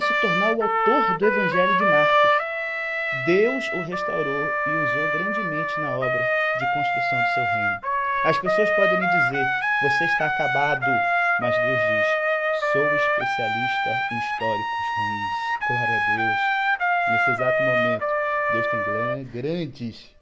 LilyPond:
\new Staff \with { instrumentName = "trumpet" } { \time 4/4 \tempo 4 = 100 d''4 a'4 b'8 cis''8 d''4 | e''2~ e''8 d''4.~ | d''2 dis''4 f''4~ | f''4 cis''4 dis''4 f''8 fis''8 |
gis''4 fis''4 f''4 dis''4~ | dis''4 d''4 g''4. gis''8 | ais''2 gis''4 g''4 | f''4 dis''4 d''2 | }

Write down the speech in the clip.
se tornar o autor do Evangelho de Marcos. Deus o restaurou e usou grandemente na obra de construção do seu reino. As pessoas podem lhe dizer: você está acabado, mas Deus diz: sou especialista em históricos ruins. Glória a Deus. Nesse exato momento, Deus tem grandes,